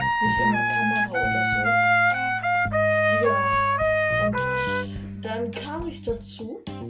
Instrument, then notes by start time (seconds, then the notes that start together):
trumpet
0.00 A#5
0.53 G#5
1.13 F#5
1.64 F5
2.14 F#5
2.42 F5
2.71 D#5
3.23 C#5
3.77 D#5
4.33 B4